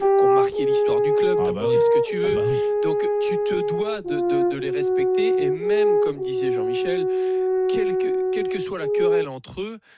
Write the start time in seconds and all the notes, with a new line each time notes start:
0.00 G4
0.52 G#4
1.59 A#4
2.06 G#4
4.04 F4
4.58 F#4
5.59 G#4
6.17 F#4
8.77 G#4